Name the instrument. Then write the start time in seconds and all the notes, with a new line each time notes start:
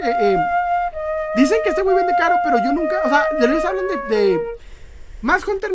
flute
0.00 F5
0.92 D#5
1.84 F5
2.76 D#5
3.67 C#5
4.13 A#4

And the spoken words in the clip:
eh, dicen que este güey vende caro, pero yo nunca, o sea, de ellos hablan de más Hunter